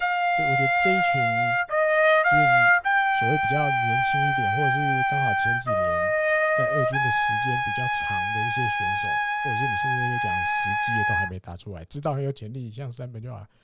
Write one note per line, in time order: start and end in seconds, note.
0.00 1.67 F5
1.69 2.24 D#5
2.24 2.80 F5
2.84 5.66 G5
5.66 6.92 D#5
6.92 11.31 G#5